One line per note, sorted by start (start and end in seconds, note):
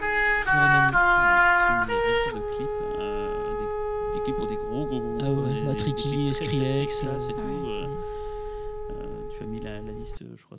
0.00 0.45 G#4
0.45 0.91 F#4
0.92 1.84 F4
1.88 2.32 A#4
2.32 10.16 G#4